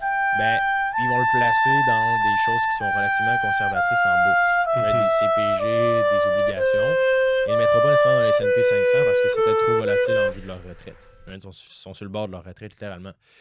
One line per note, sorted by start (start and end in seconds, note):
0.00 0.92 G5
0.92 2.80 A5
2.80 3.73 G5
3.73 4.65 F5
4.65 5.59 E5
5.59 6.52 D5
6.56 7.47 C5
7.47 8.41 D5
8.41 9.34 B4
9.34 9.81 A4
9.84 10.06 B4
10.06 10.30 C5